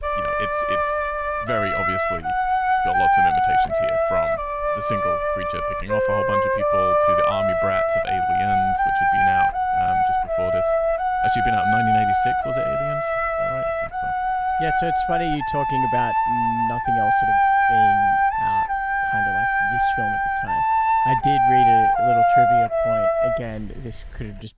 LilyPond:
\new Staff \with { instrumentName = "flute" } { \time 4/4 \tempo 4 = 82 d''2 e''4 fis''4 | g''8 fis''8 e''4 d''2 | c''4 d''4 e''4 fis''4 | g''4 fis''4 e''4 fis''4~ |
fis''4 e''2 fis''4~ | fis''4 a''2 g''4~ | g''4 a''8 g''2~ g''8 | a''4 g''4 f''4 e''4 | }